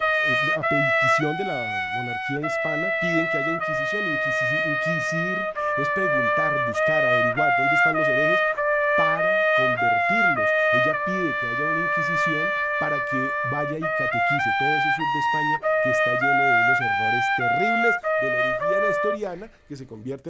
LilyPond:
\new Staff \with { instrumentName = "trumpet" } { \time 4/4 \tempo 4 = 100 dis''4 e''4 fis''2 | e''2 dis''2~ | dis''4~ dis''16 d''2 dis''8.~ | dis''16 f''4 dis''4 d''4 dis''8.~ |
dis''16 f''4 dis''4 d''4.~ d''16~ | d''2. dis''8 f''8 | g''4 ais''4 dis''4 f''4 | g''4 f''4 dis''4 d''4 | }